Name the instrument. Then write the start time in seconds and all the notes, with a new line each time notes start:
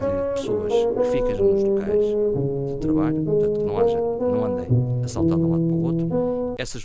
tuba
0.00 C#4
0.46 G#3
0.70 A#3
0.95 B3
1.37 G3
1.87 G#3
2.34 C#3
2.80 D#3
3.26 G#3
3.76 A#3
4.19 B3
4.69 B2
5.16 E3
6.10 B3